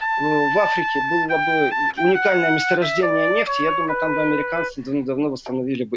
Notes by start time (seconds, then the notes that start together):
0.00 A5
1.29 G5
1.71 A5
1.96 G5
2.14 F#5
2.81 E5
3.02 D5
3.46 C#5
3.88 B4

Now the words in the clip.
в Африке было бы уникальное месторождение нефти, я думаю, там бы американцы давно восстановили бы